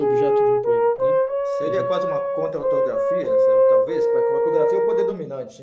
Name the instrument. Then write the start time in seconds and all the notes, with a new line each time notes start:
horn
0.00 G#4
0.63 A#4
0.98 C5
1.28 C#5
2.60 C5
2.91 C#5
3.24 C5
3.87 A#4